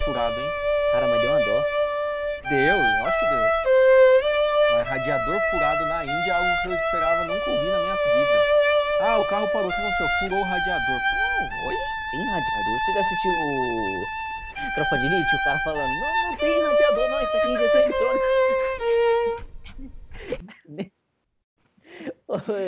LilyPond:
\new Staff \with { instrumentName = "violin" } { \time 4/4 \tempo 4 = 99 d''1 | g''4 e''4 c''4 d''4 | e''2 f''4 e''4 | d''1 |
f''4 g''2 a''4~ | a''1 | g''2 a''4 d''4 | dis''4 d''8 c''4. ais'4 | }